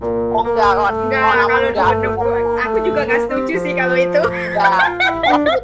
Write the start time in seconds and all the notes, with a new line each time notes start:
0.00 A#2
0.43 A#3
0.86 A3
1.31 A#3
1.74 A3
2.18 A#3
2.63 A3
3.06 A#3
3.28 C4
3.52 F3
4.82 F4
5.03 E4
5.28 D4